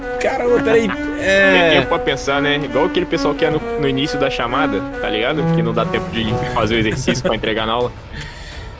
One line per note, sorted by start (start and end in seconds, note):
0.00 0.44 B3
0.47 0.91 C#4
0.91 1.36 D4
1.38 1.81 C#4
1.81 2.26 B3
2.26 2.68 C#4
2.68 3.12 D4
3.13 3.35 C#4
3.36 3.58 B3
3.58 4.03 A#3
4.03 4.47 B3
4.48 4.91 C#4
4.91 5.36 B3
5.37 5.81 E3
5.82 6.27 F#3
6.27 6.72 B2